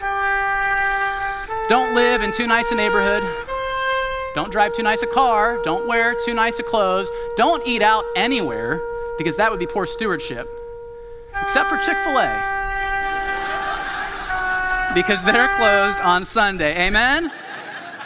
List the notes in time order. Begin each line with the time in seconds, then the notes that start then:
0.00 G4
1.48 A4
2.45 A#4
3.47 C5
4.45 A#4
11.32 G4
14.26 F#4
15.22 G4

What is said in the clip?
Don't live in too nice a neighborhood. Don't drive too nice a car. Don't wear too nice a clothes. Don't eat out anywhere because that would be poor stewardship, except for Chick fil A. because they're closed on Sunday. Amen?